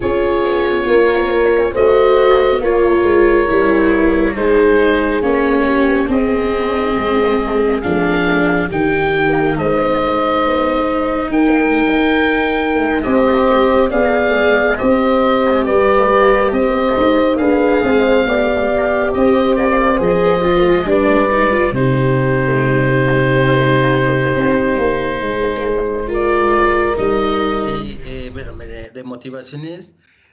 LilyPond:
<<
  \new Staff \with { instrumentName = "oboe" } { \time 4/4 \tempo 4 = 69 cis''2 dis''4 cis''4~ | cis''4 c''4 cis''4 dis''4~ | dis''4 f''4 g''4 dis''4~ | dis''4 g''2 dis''4 |
f''4 dis''4 d''4 dis''4 | f''2 dis''8 d''8 dis''4 | d''4 c''2.~ | c''2 d''4 dis''4 | }
  \new Staff \with { instrumentName = "horn" } { \time 4/4 gis'4 ais'4 c''4 ais'4~ | ais'4 gis'4. g'8 gis'4~ | gis'2 g'4 c''4~ | c''4 ais'2 c''4 |
d''4 c''4 b'4 c''4 | b'8 c''8 d''4 c''2 | b'4 g'2.~ | g'4 gis'4 ais'2 | }
  \new Staff \with { instrumentName = "viola" } { \time 4/4 f'2 fis'4 f'4 | e'4 dis'4 cis'4 c'4~ | c'4 d'4 dis'2~ | dis'2. g'4 |
gis'4 g'2. | gis'4 g'2 gis'8 f'8 | d'8 dis'16 f'16 dis'2.~ | dis'2 f'4 dis'4 | }
  \new Staff \with { instrumentName = "tuba" } { \time 4/4 cis'4 ais4 a4 ais8 gis8 | g4 gis4 ais4 c'4 | gis4 f4 dis4 gis4~ | gis4 dis'2 c'4 |
b4 c'4 g4 c'8 dis'8 | d'8 c'8 b4 c'4 f4 | g4 c2. | c'8 ais8 gis2 g4 | }
>>